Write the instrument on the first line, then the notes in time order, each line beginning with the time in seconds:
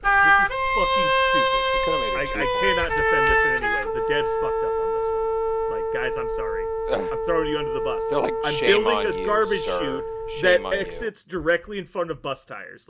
oboe
0.03 G4
0.49 C5
2.38 B4
2.89 A4
3.61 G#4
3.85 A4